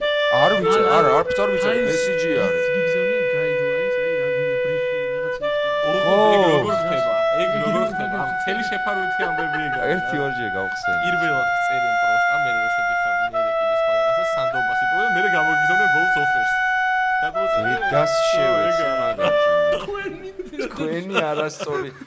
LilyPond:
\new Staff \with { instrumentName = "clarinet" } { \time 4/4 \tempo 4 = 97 d''4 a'4 b'2~ | b'1~ | b'8. d''2 e''4~ e''16~ | e''8. fis''2.~ fis''16~ |
fis''4. f''2~ f''8~ | f''4. e''2 fis''8~ | fis''1 | e''8 fis''16 g''16 e''2 d''4 | }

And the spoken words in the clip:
არ ვიცი, არა, არ არ ვიცი, მესიჯი არის. გიგზავნიან guidelines, აი რა გვინდა ბრიფიან, რაღაცა იქნება. ეგ როგორ ხდება? ეგ როგორ ხდება? ამ მთელი შეფარვითი ამბები ეგ არის. ერთი ორჯერ გავხსენი. პირველად გწერენ პროსტა, მე რო შედიხარ, მე კიდე სხვა რაღაცა სანდობას იპოვე და მე გამოგიგზავნე ბოლოს ოფერს. გადმოწერე. დედას ეგაა. მაგათი მე. თქვენი თქვენი არასწორი.